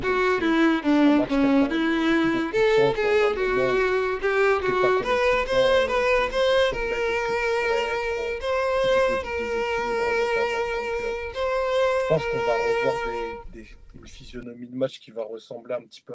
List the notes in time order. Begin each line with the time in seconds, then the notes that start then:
0.02 F#4
0.41 E4
0.82 D4
1.29 C#4
1.70 E4
2.52 A4
2.95 G#4
3.36 F#4
4.21 G4
4.62 F#4
5.03 B4
5.47 C5
5.87 B4
6.31 C5
6.72 A#4
8.40 C5
9.23 A#4
11.34 C5
12.17 A#4